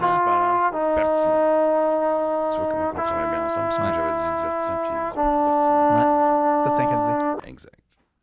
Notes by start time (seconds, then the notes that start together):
0.00 F4
0.72 D#4
2.97 E4
5.15 D4